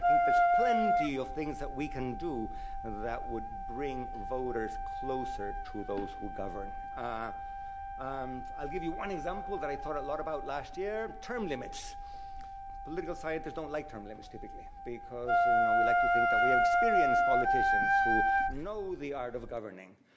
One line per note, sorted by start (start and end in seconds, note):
0.00 1.07 F5
1.07 15.25 G5
15.26 17.43 F5
17.43 18.53 G5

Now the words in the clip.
think there's plenty of things that we can do that would bring voters closer to those who govern. Uh, um, I'll give you one example that I thought a lot about last year term limits. Political scientists don't like term limits typically because you know we like to think that we have experienced politicians who know the art of governing.